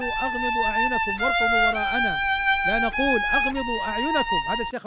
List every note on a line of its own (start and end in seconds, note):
0.00 1.18 A5
1.18 1.74 F5
1.74 2.91 G5
2.92 3.51 G#5
3.55 4.71 A#5